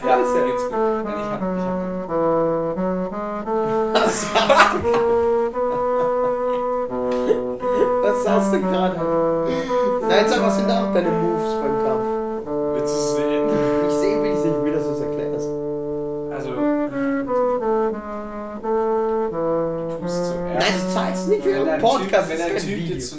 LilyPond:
\new Staff \with { instrumentName = "bassoon" } { \time 4/4 \tempo 4 = 87 b4 a8 gis8 fis4 e4 | fis8 gis8 a4 gis4 ais4 | b2 b,4 b4 | g8 fis8 e4 b8 a8 g4 |
a2 d2~ | d1 | d'8 cis'8 b8 a8 gis4 a4 | e4 f4 fis4 cis4 | }